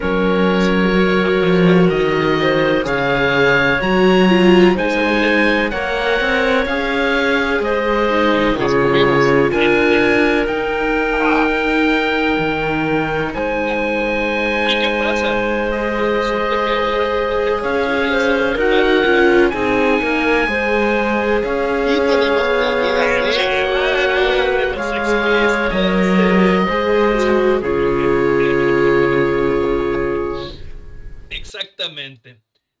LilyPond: <<
  \new Staff \with { instrumentName = "oboe" } { \time 4/4 \tempo 4 = 63 cis''2 dis''4 f''4 | ais''4 gis''4 fis''4 f''4 | dis''4 cis''4 gis''4 g''4~ | g''2 gis''2~ |
gis''8 dis''2 f''4 fis''8~ | fis''8 gis''2 f''4.~ | f''8 fis''4. f''4 dis''4~ | dis''4 cis''2. | }
  \new Staff \with { instrumentName = "clarinet" } { \time 4/4 ais'2~ ais'8 c''8 cis''4~ | cis''4 c''4 cis''2 | c''4 gis'4 ais'2~ | ais'2 c''2~ |
c''2~ c''8 cis''8 c''8 ais'8~ | ais'8 gis'8 ais'8 c''4 cis''4.~ | cis''4. b'8 cis''2 | c''4 gis'2. | }
  \new Staff \with { instrumentName = "viola" } { \time 4/4 cis'4 fis'2 gis'4 | fis'8 f'8 dis'4 ais'4 gis'4~ | gis'8 dis'8 f'2 dis'4~ | dis'1~ |
dis'8 gis'2. fis'8 | f'8 dis'4 gis'2~ gis'8~ | gis'8 fis'4. gis'4 ais'4 | gis'8 fis'8 f'2. | }
  \new Staff \with { instrumentName = "cello" } { \time 4/4 fis4. f8 dis4 cis4 | fis4 gis4 ais8 c'8 cis'4 | gis4 cis4 d'4 dis'4~ | dis'4 dis4 gis2~ |
gis2~ gis8 cis'4 dis'8 | cis'8 c'8 ais8 gis4 cis'4 b8~ | b8 ais4. gis4 fis4 | gis4 cis2. | }
>>